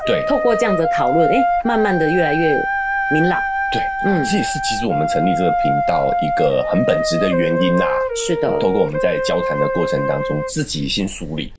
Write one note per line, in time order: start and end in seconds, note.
0.00 0.81 D#5
0.81 1.63 F5
1.63 4.88 G5
4.88 6.50 F5
6.50 7.31 D#5
7.31 8.09 C5
8.09 8.90 A#4
8.93 10.55 C5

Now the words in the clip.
对，透过这样的讨论，诶，慢慢的越来越明朗。对，嗯，这也是其实我们成立这个频道一个很本质的原因呐。是的，透过我们在交谈的过程当中，自己先梳理。